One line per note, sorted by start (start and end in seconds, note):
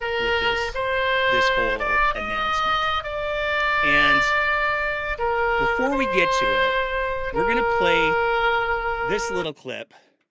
0.00 0.72 A#4
0.74 1.79 C5
1.79 2.14 D5
2.14 3.03 D#5
3.03 5.18 D5
5.18 5.89 A#4
5.91 7.34 C5
7.34 9.45 A#4